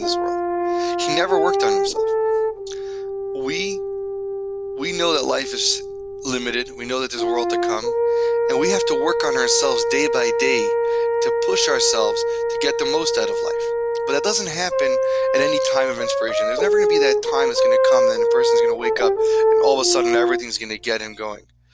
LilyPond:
\new Staff \with { instrumentName = "horn" } { \time 4/4 \tempo 4 = 94 f'2 g'4 a'4 | g'1~ | g'2.~ g'16 f'8.~ | f'16 ais'2.~ ais'8.~ |
ais'1~ | ais'2. c''4~ | c''4 cis''8 dis''8 gis'4 ais'8 c''8~ | c''8 ais'4 a'16 g'16 a'4 f'4 | }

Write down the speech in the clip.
this world. He never worked on himself. We we know that life is limited. We know that there's a world to come, and we have to work on ourselves day by day to push ourselves to get the most out of life. But that doesn't happen at any time of inspiration. There's never going to be that time that's going to come, then the person's going to wake up and all of a sudden everything's going to get him going.